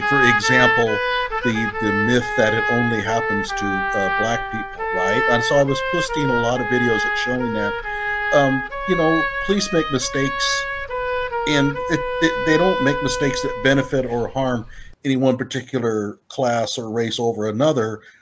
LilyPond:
\new Staff \with { instrumentName = "oboe" } { \time 4/4 \tempo 4 = 138 gis'4 a'4 b'4 a'16 b'16 gis'8 | a'4 gis'2 a'4 | g'2. a'4~ | a'4 c''4 ais'4 gis'4~ |
gis'4 ais'4 gis'2 | cis''2 dis''4 cis''4~ | cis''4 b'4 ais'4 b'4~ | b'1 | }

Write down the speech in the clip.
For example, the the myth that it only happens to uh, black people, right? And so I was posting a lot of videos at showing that, um, you know, police make mistakes, and it, it, they don't make mistakes that benefit or harm any one particular class or race over another.